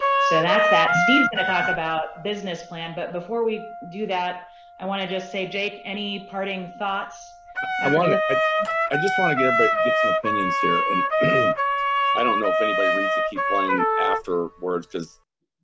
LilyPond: \new Staff \with { instrumentName = "trumpet" } { \time 4/4 \tempo 4 = 135 cis''4 dis''4 f''4 fis''4 | f''1~ | f''1~ | f''1~ |
f''4 fis''4 dis''4. e''8 | fis''4 e''4 dis''4 cis''4~ | cis''4 dis''4 cis''2 | dis''2 cis''8. b'16 a'4 | }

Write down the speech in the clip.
So that's that. Steve's going to talk about business plan, but before we do that, I want to just say, Jake, any parting thoughts? I want to. I, I just want to get everybody get some opinions here, and I don't know if anybody reads the keep playing afterwards because